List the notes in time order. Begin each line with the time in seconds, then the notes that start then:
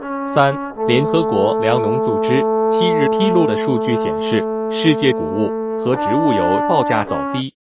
0.00 C#4
0.74 A3
5.94 D4
7.05 C#4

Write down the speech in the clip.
三，联合国粮农组织七日披露的数据显示，世界谷物和植物油报价走低，